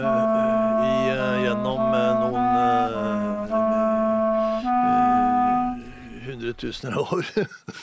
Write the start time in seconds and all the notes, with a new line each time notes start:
0.00 A3
1.14 G#3
1.74 A3
2.31 B3
2.90 G#3
3.48 A3
4.62 B3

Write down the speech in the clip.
i, uh, gjennom eh, noen uh, hundretusener av år